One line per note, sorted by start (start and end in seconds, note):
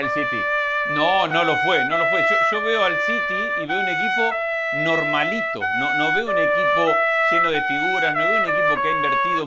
0.01 1.29 D5
1.29 1.90 F#5
1.90 2.53 E5
2.53 3.65 D5
3.68 4.30 F#5
4.30 5.58 E5
5.60 6.23 F#5
6.26 6.86 D5
6.86 7.50 E5
7.53 8.14 F#5
8.14 8.46 E5
8.46 8.76 D5
8.76 9.40 C#5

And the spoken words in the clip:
el City. No, no lo fue, no lo fue. Yo, yo veo al City y veo un equipo normalito. No, no veo un equipo lleno de figuras, no veo un equipo que ha invertido